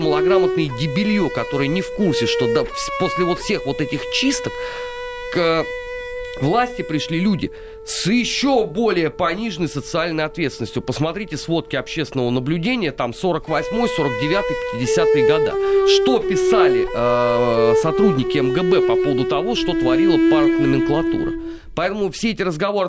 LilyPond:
\new Staff \with { instrumentName = "viola" } { \time 4/4 \tempo 4 = 89 fis'4 b'2 ais'4 | cis''4 b'2.~ | b'2. a'4~ | a'1~ |
a'1 | b'2 a'4 g'4 | fis'4 b'4 a'8 g'8 fis'4~ | fis'4 e'2. | }